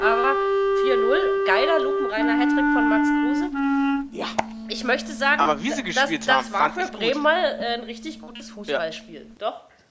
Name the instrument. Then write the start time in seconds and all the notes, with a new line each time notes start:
clarinet
0.00 G4
2.16 D4
3.50 C#4
4.03 A3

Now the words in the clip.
aber 4-0, geiler lupenreiner Hattrick von Max Kruse. Ja, Ich möchte sagen, Aber wie sie das, gespielt das haben, war fand für ich gut. Bremen mal ein richtig gutes Fußballspiel. Doch.